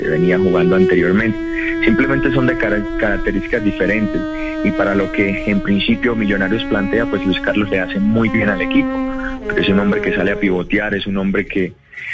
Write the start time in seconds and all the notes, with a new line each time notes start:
0.00 F#4
1.19 E4
3.52 D#4
5.88 C#4
8.24 C4
9.41 G#3